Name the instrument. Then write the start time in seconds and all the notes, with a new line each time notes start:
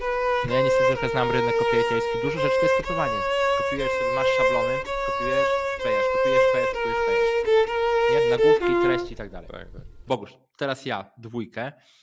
violin
0.00 B4
0.49 C5
0.95 A#4
2.35 C5
2.84 C#5
3.78 C5
4.85 C#5
5.79 C5
6.73 A#4
7.45 A4
7.67 A#4
8.37 A4
8.60 F4